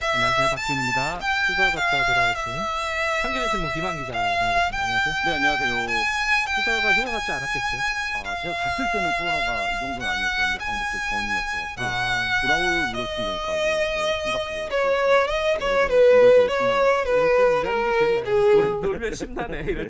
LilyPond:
\new Staff \with { instrumentName = "violin" } { \time 4/4 \tempo 4 = 102 e''4 a''4 g''4 f''4 | e''2. f''4 | g''2 gis''4 g''4 | gis''2 f''2~ |
f''4 fis''4 gis''2 | fis''2 dis''2~ | dis''4 cis''4 dis''8 cis''8 b'4 | cis''4 b'4 ais'4 gis'4 | }